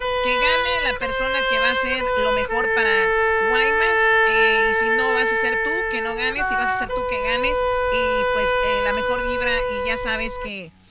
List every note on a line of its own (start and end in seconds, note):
0.00 0.99 B4
1.00 1.98 C5
1.98 2.48 B4
2.48 6.36 A4
6.36 6.86 F#4
6.88 10.49 B4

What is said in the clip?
que gane la persona que va a hacer lo mejor para Guaymas. Eh, y si no vas a ser tú, que no ganes. Y vas a ser tú que ganes. Y pues eh, la mejor vibra. Y ya sabes que,